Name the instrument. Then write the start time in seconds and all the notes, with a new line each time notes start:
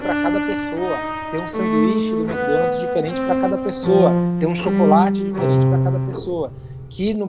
double bass
0.00 D4
0.77 D#4
1.53 A3
2.31 B3
3.08 C4
3.83 F3
4.65 G3
5.38 C3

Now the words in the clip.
para cada pessoa, ter um sanduíche do McDonald's diferente para cada pessoa, ter um chocolate diferente para cada pessoa. Que no